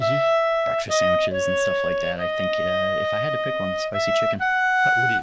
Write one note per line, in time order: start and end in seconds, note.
0.00 0.86 E5
0.88 1.31 D#5
1.31 2.17 C#5
2.17 3.92 D#5
3.92 4.36 E5
4.39 5.22 F#5